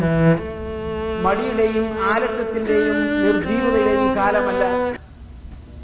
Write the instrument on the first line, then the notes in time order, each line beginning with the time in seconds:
cello
0.00 E3
0.37 A3
2.67 D4
3.44 C4
4.17 B3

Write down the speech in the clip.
മടിയുടെയും ആലസ്യത്തിന്റെയും നിർജീവതയുടെയും കാലമല്ല.